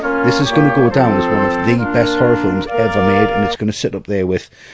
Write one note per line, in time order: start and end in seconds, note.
0.00 0.46 A#3
0.00 0.44 C#4
0.00 0.44 F4
0.00 0.89 C#5
0.44 0.91 A#2
0.44 0.93 A#3
0.44 0.88 G4
0.89 1.74 F3
0.89 1.80 C4
0.89 1.78 A4
0.89 1.78 C5
1.74 2.63 A#2
1.74 2.67 D4
1.74 2.65 F4
1.74 2.66 A#4
2.65 3.55 A#3
2.65 3.55 A#4
2.65 3.54 D5
2.65 3.54 F5